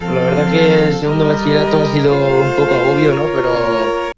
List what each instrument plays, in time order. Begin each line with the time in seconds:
0.00 cello F3, viola C4, violin A4 F5
1.03 cello G3, viola G4, violin A#4 D#5
2.03 cello A3, viola F4, violin C5 F5
3.09 cello A#3, violin A#4 C#5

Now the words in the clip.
Pues la verdad que el segundo bachillerato ha sido un poco agobio, ¿no? Pero